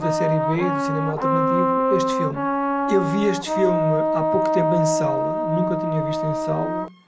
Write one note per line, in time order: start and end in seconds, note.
0.00 0.57 D#4
0.58 1.16 C#4
1.20 2.33 C4
2.33 3.45 C#4
3.45 6.88 D#4